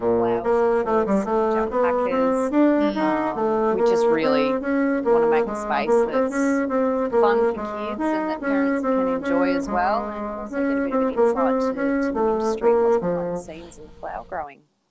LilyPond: \new Staff \with { instrumentName = "bassoon" } { \time 4/4 \tempo 4 = 143 ais,4 ais4 a8 g8 a4 | b4 c'4 d'4 dis'4 | a4 ais4 c'4 cis'4 | ais4 gis4 ais8 c'8 cis'4 |
c'4 ais4 gis4 dis'4 | cis'4 c'4 cis'4 gis4~ | gis4 cis'4 c'8 ais8 c'4 | cis'4 a4 ais4 f4 | }